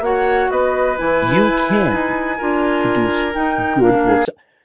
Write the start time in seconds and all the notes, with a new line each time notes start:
0.00 A#3 F#4 C#5 F#5
0.50 B3 B4 D#5
0.96 E3 E4 G#5
1.47 E4
1.92 D#4
2.37 D4 F4 A#4
3.32 D#4 G5
3.79 A#3 D4 F5
4.06 G#4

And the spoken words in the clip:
You can produce good works